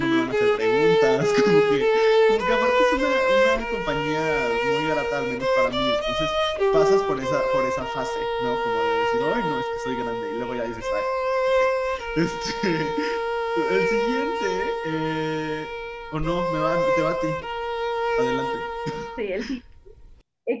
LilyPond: \new Staff \with { instrumentName = "violin" } { \time 4/4 \tempo 4 = 100 e'8 gis'8 a'4 gis'4 a'4 | b'4 c''4 ais'2~ | ais'4 c''8 d''8 dis''4 g'4 | c''4 ais'2.~ |
ais'2 c''2 | ais'1~ | ais'2. c''4~ | c''4 ais'2. | }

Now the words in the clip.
no me van a hacer preguntas, como que, como que aparte es una, una compañía muy grata, al menos para mí. Entonces pasas por esa, por esa fase, ¿no? Como de decir, ay, no, es que soy grande. Y luego ya dices, ay, Ok. Este, el siguiente, eh, o no, me va, te va a ti. Adelante. Sí, el siguiente. Eh,